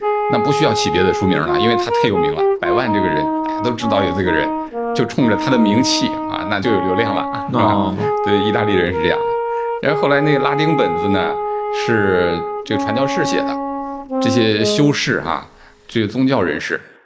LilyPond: \new Staff \with { instrumentName = "saxophone" } { \time 4/4 \tempo 4 = 128 gis'2. f'4 | ais'8 gis'8 g'8 f'8 dis'2 | cis'4 dis'4 ais4 dis'4~ | dis'2 cis'2 |
dis'4 gis'2 ais'4~ | ais'4 gis'2.~ | gis'2. cis'4~ | cis'2 c'4 gis4 | }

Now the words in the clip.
那不需要起别的书名了，因为他太有名了。百万这个人大家都知道有这个人，就冲着他的名气啊，那就有流量了，是对，意大利人是这样的。然后后来那个拉丁本子呢，是这个传教士写的，这些修士啊，这个宗教人士，